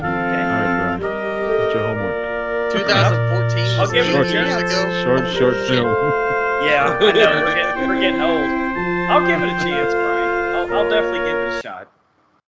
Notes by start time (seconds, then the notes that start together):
0.00 F3 C4 A4 F5
0.97 G3 G4 A#4 D#5
1.45 A3
1.94 A#3 F4 D5
2.93 A#2
3.88 F3 A4 C5
5.32 G3 A#4
5.81 A3 C5 F5
6.79 A#3 D5 G5
7.75 C4 E4 C5
8.74 F3 F4 A5
9.22 G5
9.70 A3 F5
10.68 A#3 A#4 C#5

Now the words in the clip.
Okay. All right, Bry. That's your homework. 2014 I'll was give it a years chance. ago. Short, Holy short shit. film. Yeah, I know we're getting we're getting old. I'll give it a chance, Brian. I'll I'll definitely give it a shot.